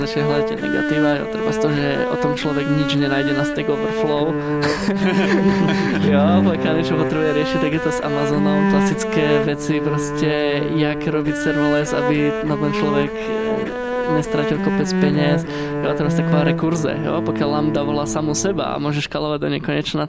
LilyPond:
\new Staff \with { instrumentName = "cello" } { \time 4/4 \tempo 4 = 101 a4 d'4 a4 b4 | cis'4 d'4 a4 d4 | g2 g,4 c4 | c'4 b8 a8 g4 a4 |
d2. d'4 | b8 a8 gis4 a4 b4 | a8 g8 fis8 e8 d4 e4 | a,1 | }